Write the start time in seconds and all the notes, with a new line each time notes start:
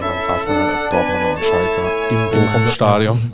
0.00 C#4 E4 A4 E5
0.45 D4 F#5
0.90 B3 B4 G#5
1.35 A3 E4 C#5 A5
1.84 G#5
2.31 A4 F#5